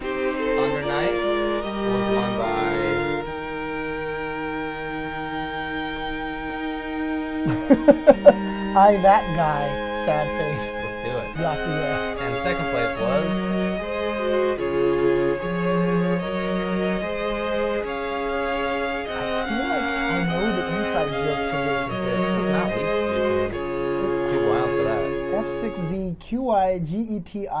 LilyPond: <<
  \new Staff \with { instrumentName = "violin" } { \time 4/4 \tempo 4 = 74 c''4 d''4 dis''4 f''4 | g''1~ | g''2 ais''4 gis''4~ | gis''2 fis''4 f''4 |
dis''2 cis''2 | dis''2 f''4. fis''8~ | fis''2 f''4 dis''4~ | dis''4 cis''2. | }
  \new Staff \with { instrumentName = "violin" } { \time 4/4 g'8 a'8 ais'2.~ | ais'1~ | ais'2. c''4~ | c''2 dis''4 cis''4~ |
cis''4 c''4 gis'4 cis''4~ | cis''4 c''4 cis''4. dis''8 | f''4 dis''4. cis''4. | c''4 gis'2. | }
  \new Staff \with { instrumentName = "viola" } { \time 4/4 dis'4 f'4 g'4 f'4 | dis'1~ | dis'1~ | dis'2 gis'2 |
ais'4 gis'8 fis'8 f'4 gis'4 | ais'4 gis'2. | cis'4 gis'2 ais'4 | gis'8 fis'8 f'2. | }
  \new Staff \with { instrumentName = "cello" } { \time 4/4 c'4 ais8 gis8 g4 d4 | dis1 | dis'2 g4 gis4~ | gis2 c'4 cis'4 |
fis4 gis4 cis4 f4 | fis4 gis4 cis'4. c'8 | ais4 c'4 cis'4 fis4 | gis4 cis2. | }
>>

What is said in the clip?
Under Night was won by I that guy, sad face, let's do it. Byakuya. And second place was I feel like I know the inside joke to this. is it, was it's a- not lead speak. I mean, it's it- too wild for that. F6Z QI